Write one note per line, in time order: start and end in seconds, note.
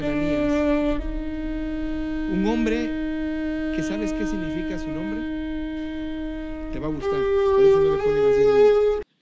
0.00 0.99 D4
0.99 6.99 D#4
7.01 7.99 G4
7.99 8.99 G#4